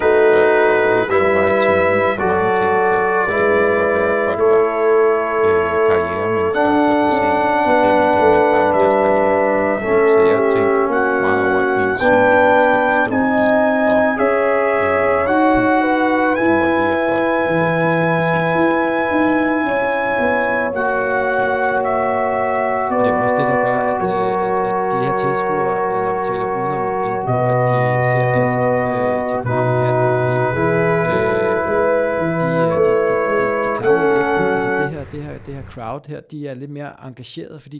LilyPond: <<
  \new Staff \with { instrumentName = "trumpet" } { \time 4/4 \tempo 4 = 55 b'4 e''4 d''2 | cis''2 fis''2 | e''2 fis''4 g''4 | gis''4 e''4 fis''4 gis''4~ |
gis''2. fis''4 | e''4 d''4 cis''2~ | cis''4 dis''2 b'4~ | b'2 cis''4 fis''4 | }
  \new Staff \with { instrumentName = "horn" } { \time 4/4 fis'4 b'4 a'4 b'4 | a'2. b'4~ | b'4 a'8 g'8 fis'4 b'4 | dis''4 cis''4. b'4.~ |
b'2 cis''2~ | cis''4 b'4 ais'2~ | ais'4 b'2 fis'4 | gis'8 a'8 b'2 a'4 | }
  \new Staff \with { instrumentName = "trombone" } { \time 4/4 dis'4 e'4 fis'4 e'4~ | e'2 d'2~ | d'4 cis'2 d'4 | dis'4 gis'4 fis'4 e'4~ |
e'2. fis'4~ | fis'1~ | fis'2. dis'4 | e'2. cis'4 | }
  \new Staff \with { instrumentName = "tuba" } { \time 4/4 a4 g4 fis4 gis4 | a2 d'8 cis'8 b8 a8 | g4 a4 ais4 b4 | c'4 cis'4 dis'4 e'4 |
e4 e'8 dis'8 cis'8 b8 ais4~ | ais4 b4 fis2~ | fis4 b,4 b4 b,4 | e8 fis8 gis8 e8 a8 gis8 a8 fis8 | }
>>